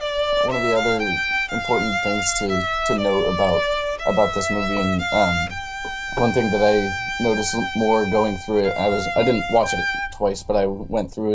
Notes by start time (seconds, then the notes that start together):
0.00 D5
0.51 E5
0.75 F5
0.99 G5
1.48 F5
2.48 E5
2.97 D5
3.98 E5
4.98 F5
5.50 G5
8.64 F5
9.62 G5